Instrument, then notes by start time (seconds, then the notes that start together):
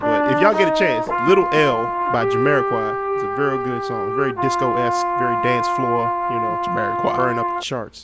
trombone
0.00 D4
0.53 D#4
1.10 F4
2.19 G4
4.36 F4